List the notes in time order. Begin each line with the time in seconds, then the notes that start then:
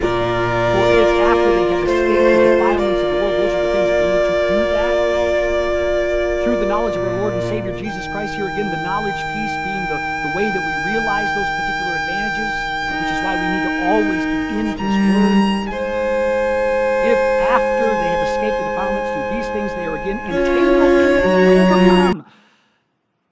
0.00 A#2 F4 A#4 D5
0.94 A#3
1.85 A3 C5
2.77 A#3 A#4 D5
6.93 A#2
7.83 D#3 D#4 G5
12.90 D#4
14.77 G3 A#5
15.67 G#3 C5 G#5
20.30 C#4 F4 C#5
21.21 F#3 F#4 A#5
21.69 F4